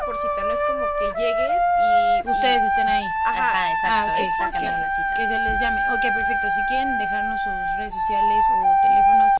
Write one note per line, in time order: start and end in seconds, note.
0.00 1.12 D5
1.14 1.47 E5
1.47 2.22 F5
2.26 3.00 G5
3.00 4.50 A5
4.51 7.89 G5
7.91 8.62 A5
8.62 9.38 G5